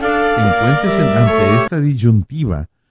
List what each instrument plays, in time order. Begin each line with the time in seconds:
0.00 double bass D4, viola A4 D5, clarinet F5
0.42 double bass A#3, viola A#4
0.84 double bass G3, clarinet E5
1.26 double bass A3, viola A4 C#5
1.49 viola G4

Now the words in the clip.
te encuentres en- ante esta disyuntiva